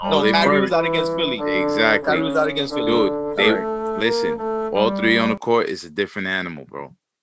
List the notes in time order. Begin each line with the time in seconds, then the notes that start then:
0.02 G3
0.69 E3
1.37 D3
2.01 C#3
2.69 D3
3.37 A3
4.03 A#3
4.36 A3
4.73 G3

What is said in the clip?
No, No, Kyrie was out against Philly. Exactly, Kyrie was out against Philly. dude. They All right. listen. All three on the court is a different animal, bro.